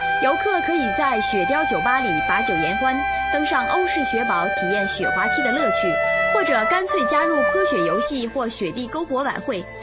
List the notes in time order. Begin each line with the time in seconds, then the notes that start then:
0.00 G5
5.01 F#5
5.58 E5
6.88 D5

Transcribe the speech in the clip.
游客可以在雪雕酒吧里把酒言欢，登上欧式雪堡体验雪滑梯的乐趣，或者干脆加入泼雪游戏或雪地篝火晚会，